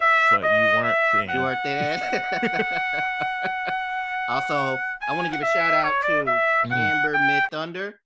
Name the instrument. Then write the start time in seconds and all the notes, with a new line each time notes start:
trumpet
0.00 E5
0.42 D#5
0.82 E5
1.27 F#5
5.00 G#5
5.32 F#5
5.42 E5
5.83 C#5
6.02 D5
6.26 E5
6.69 F#5
7.12 G5